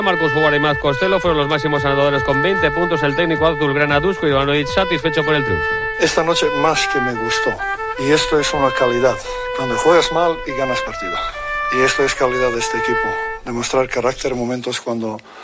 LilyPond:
\new Staff \with { instrumentName = "oboe" } { \time 4/4 \tempo 4 = 143 a'2 b'4 a'4~ | a'1~ | a'2. b'4 | a'2. b'4 |
g'4 a'4 g'8 a'8 b'4 | c''2 b'2~ | b'4 c''4 e''4 d''4~ | d''4 cis''4 a'2 | }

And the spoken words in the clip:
Marcos Jugar y Maz Costello fueron los máximos anotadores con 20 puntos. El técnico azul Granadusco y Ivanovic satisfecho por el triunfo. Esta noche más que me gustó. Y esto es una calidad. Cuando juegas mal y ganas partido. Y esto es calidad de este equipo. Demostrar carácter en momentos cuando